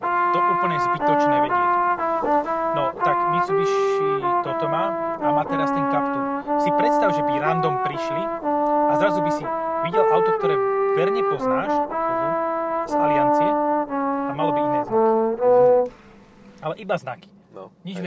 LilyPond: \new Staff \with { instrumentName = "trombone" } { \time 4/4 \tempo 4 = 121 f'2 d'4 f'4 | e'8 d'8 e'4 f'4 g'4~ | g'8 f'8 e'4. d'8 cis'4~ | cis'4 d'2 fis'4 |
e'4 d'2 e'4 | a'4 g'2 c'8 d'8 | e'2 d'2 | cis'4 d'4 a4 b4 | }